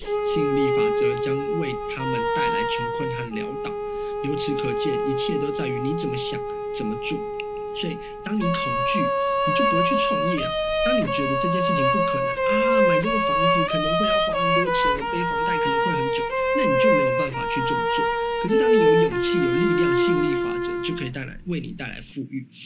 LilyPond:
\new Staff \with { instrumentName = "violin" } { \time 4/4 \tempo 4 = 91 gis'2. ais'4~ | ais'4 gis'2.~ | gis'1~ | gis'8. cis''2. dis''16~ |
dis''8. cis''2 c''4 cis''16~ | cis''8. dis''4 cis''8 b'8 ais'4~ ais'16~ | ais'8. c''4. ais'4.~ ais'16 | a'4 f'2. | }